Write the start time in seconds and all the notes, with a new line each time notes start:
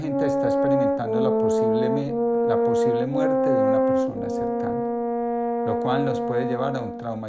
0.00 C#4
1.01 A3
2.05 A#3
3.08 C4
4.14 A#3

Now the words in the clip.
gente está experimentando la posible, la posible muerte de una persona cercana, lo cual nos puede llevar a un trauma